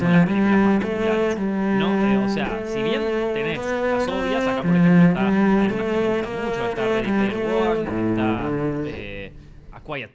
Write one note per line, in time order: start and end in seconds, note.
0.00 0.27 F3
0.27 0.81 G3
0.82 1.36 A3
1.36 2.44 G3
2.47 3.55 A3
3.55 4.08 B3
4.08 4.62 C4
4.63 5.15 F3
5.15 5.69 G3
5.69 6.23 A3
6.24 6.76 A#3
6.76 7.03 A3
7.05 7.30 G3
7.30 7.85 A3
7.89 8.37 A2
8.37 8.91 D3